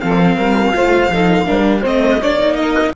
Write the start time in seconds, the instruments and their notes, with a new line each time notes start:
0.00 cello F3, viola C4, saxophone A4, violin F5
0.36 cello G3, saxophone A#4
0.72 cello A3, viola F4, saxophone C5
1.08 cello F3, viola D#4, saxophone A4
1.45 cello G3, viola D4, saxophone A#4
1.81 cello A3, viola C4, saxophone C5, violin D#5
2.19 cello A#3, viola D4, saxophone C#5, violin D5
2.38 viola D#4
2.55 saxophone A#4, violin D#5